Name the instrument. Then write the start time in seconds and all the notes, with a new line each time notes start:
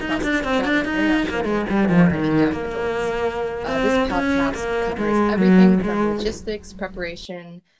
cello
0.00 D#4
0.23 D4
0.44 C4
0.64 D4
0.84 D#4
1.28 A#3
1.44 G#3
1.69 G3
1.89 F3
2.10 D#3
2.52 A#3
3.67 C4
4.10 C#4
4.54 A#3
4.97 G#3
5.36 F#3
5.83 G#3